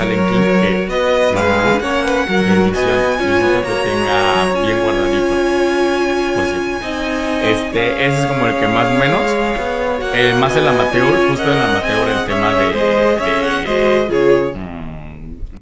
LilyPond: <<
  \new Staff \with { instrumentName = "violin" } { \time 4/4 \tempo 4 = 132 cis''2 dis''4 f''4 | fis''2 gis''2 | ais''2 gis''2~ | gis''1~ |
gis''4 f''2.~ | f''2 fis''4 gis''4~ | gis''4 fis''4 gis''8 fis''8 e''4 | dis''4 e''8 fis''8 dis''4 cis''4 | }
  \new Staff \with { instrumentName = "violin" } { \time 4/4 ais'2 b'2 | cis''8 b'8 ais'4 dis''4 cis''4~ | cis''1~ | cis''2. dis''4~ |
dis''4 cis''2.~ | cis''2. dis''4 | cis''4 dis''2 cis''4 | c''4 cis''4 c''4 gis'4 | }
  \new Staff \with { instrumentName = "viola" } { \time 4/4 fis'2. gis'4 | cis'4 fis'2 f'4 | fis'2 f'2~ | f'2. dis'4~ |
dis'4 gis'2.~ | gis'2 fis'2 | f'4 ais'4 gis'2~ | gis'2 fis'4 f'4 | }
  \new Staff \with { instrumentName = "cello" } { \time 4/4 fis2 b4 gis4 | ais4 fis4 b4 cis'8 b8 | ais8 gis8 ais8 fis8 cis'2~ | cis'2. c'4~ |
c'4 cis'2. | gis4 b4 ais4 b4 | cis'2 c'4 cis'4 | gis4 cis'4 gis4 cis4 | }
>>